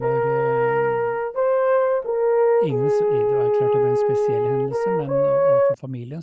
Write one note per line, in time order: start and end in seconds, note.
0.00 1.35 A#4
1.35 2.02 C5
2.04 2.69 A#4
2.69 4.71 G#4
4.71 5.04 A#4
5.07 5.74 C#5